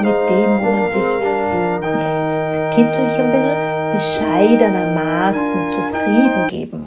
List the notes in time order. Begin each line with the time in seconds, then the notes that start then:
0.00 G#3 D#4 C5 F5
0.61 A#3 D4 A#4
0.91 G#3 C4
1.18 G3 D4
1.51 F3
1.77 D#3 G5
1.84 D#4
4.17 D#4
5.32 D4 F4 G#5
5.91 D#4 G5
6.21 C5